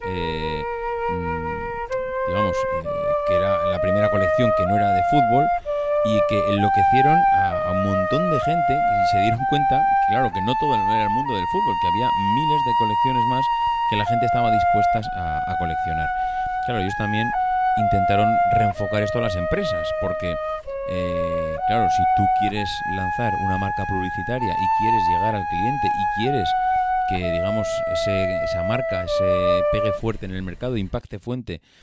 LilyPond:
\new Staff \with { instrumentName = "flute" } { \time 4/4 \tempo 4 = 64 ais'2 c''4 d''4 | dis''4 f''4 d''4 g''4 | dis''4 f''4 g''4 a''4 | ais''2. f''4 |
fis''2 gis''8 fis''8 f''4 | dis''2 cis''4 fis''4 | gis''2 a''4 gis''4 | fis''4 e''2 d''4 | }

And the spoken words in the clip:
Eh, digamos, eh, que era la primera colección que no era de fútbol y que enloquecieron a, un montón de gente y se dieron cuenta que claro que no todo era el mundo del fútbol, que había miles de colecciones más que la gente estaba dispuesta a, a coleccionar. Claro, ellos también intentaron reenfocar esto a las empresas, porque eh, claro, si tú quieres lanzar una marca publicitaria y quieres llegar al cliente y quieres que digamos ese, esa marca, ese pegue fuerte en el mercado, impacte fuerte,